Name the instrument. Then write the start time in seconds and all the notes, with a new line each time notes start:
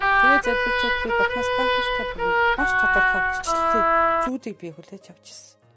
oboe
0.00 G4
0.43 B4
1.08 A#4
1.28 B4
2.18 A#4
2.57 F#4
3.45 E4